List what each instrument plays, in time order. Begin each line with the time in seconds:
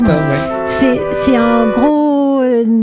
0.00 bassoon C4, clarinet E4, oboe G4, flute E5
0.49 clarinet F#4, oboe A4
0.94 bassoon B3, clarinet G4, oboe B4, flute D5
1.43 clarinet F#4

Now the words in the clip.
octobre, ouais. C'est un gros euh,